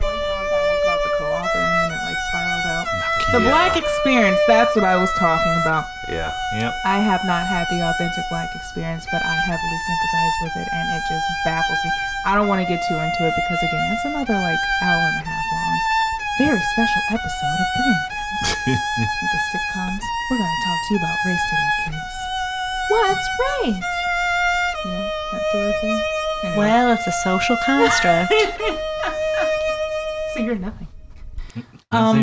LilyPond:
\new Staff \with { instrumentName = "violin" } { \time 4/4 \tempo 4 = 63 d''4. e''8 fis''4 e''4 | d''4 e''4 fis''2~ | fis''4. g''8 a''4 g''4~ | g''4 f''2 g''4 |
a''4 gis''4 fis''4 gis''4~ | gis''4 ais''4 gis''4 fis''4~ | fis''4 f''4 dis''2 | f''2 dis''2 | }